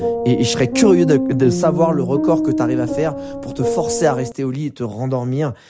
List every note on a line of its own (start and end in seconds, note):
0.00 0.71 A#3
0.71 1.42 C4
1.42 2.13 F3
2.13 2.85 D#4
2.87 3.59 C#4
3.60 4.32 A#3